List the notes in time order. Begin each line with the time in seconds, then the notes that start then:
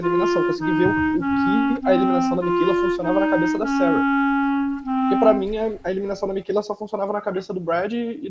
0.00 F4
0.57 D#4
1.17 C#4
1.80 C4
2.38 F4
2.99 D#4
3.60 C#4
4.82 C4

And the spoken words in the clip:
eliminação. Eu consegui ver o, o, que a eliminação da Michaela funcionava na cabeça da Sarah. Porque para mim a, eliminação da Michaela só funcionava na cabeça do Brad e, e